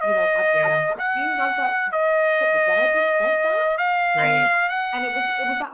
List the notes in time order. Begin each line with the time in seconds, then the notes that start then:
0.00 D#5
0.98 F#5
1.91 D#5
3.77 F5
4.69 F#5